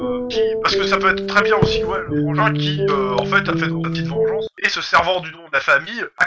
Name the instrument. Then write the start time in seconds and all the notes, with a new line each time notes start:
tuba
0.00 B3
0.32 A3
0.70 G3
1.37 A3
2.08 D3
2.77 G3
3.46 E3
4.13 A3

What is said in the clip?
qui, parce que ça peut être très bien aussi, ouais, le frangin qui euh, en fait a fait sa petite vengeance et se servant du nom de la famille a